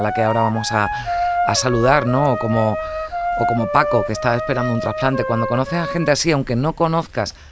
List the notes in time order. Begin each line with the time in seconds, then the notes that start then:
0.00 F#5
0.26 A#5
0.53 G#5
1.04 F5
1.55 C#5
2.06 D#5
3.10 F5
3.58 D5
4.11 D#5
5.11 C5
5.63 C#5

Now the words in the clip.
la que ahora vamos a, saludar, ¿no? O como, o como Paco, que está esperando un trasplante. Cuando conoces a gente así, aunque no conozcas